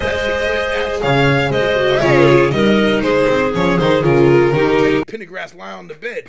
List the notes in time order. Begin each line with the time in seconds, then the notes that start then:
0.00 G#3 G#4 C5 D#5
1.01 C#3 C#5 F5
1.50 G#3 C5 D#5
1.74 F#4
2.00 C#3 F4 G#4 C#5
2.51 G3 D#4 A#4 D#5
3.01 G#3 G#4 C5
3.28 C4
3.54 F3 C#4 C#5
3.78 D#3 D#4 C5
4.02 C#3 F4 A#4
4.52 D#3 D#4 G4